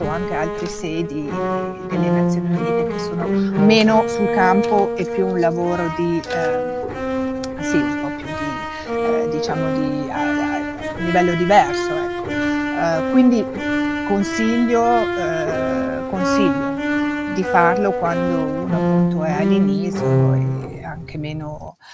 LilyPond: \new Staff \with { instrumentName = "double bass" } { \time 4/4 \tempo 4 = 93 gis2 fis4 f4 | ais8 gis8 g8 dis8 ais2~ | ais8. dis'4 b4 c'4 d'16~ | d'8. dis'4 ais4 c'4 d'16~ |
d'8. dis'16 e'4 f'4 d'4 | c'4 d'4 e'4 f'4 | c'4 cis'4 d'4 b4 | c'4 f4 g4 c4 | }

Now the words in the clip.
o anche altre sedi delle Nazioni Unite che sono meno sul campo e più un lavoro di... Eh, sì, un po' più di, eh, diciamo, di a, a, un livello diverso, ecco. Uh, quindi consiglio, uh, consiglio di farlo quando uno appunto è all'inizio e anche meno,